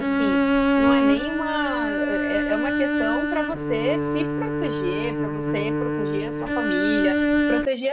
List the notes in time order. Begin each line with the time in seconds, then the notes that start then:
0.00 C#4
1.17 D4
3.53 D3
6.47 D4